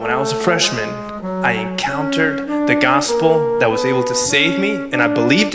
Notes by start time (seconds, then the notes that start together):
0.00 A3
0.62 G#3
1.21 F#3
1.86 C#4
2.46 D4
3.06 A#3
3.68 B3
4.27 C#4
4.91 D4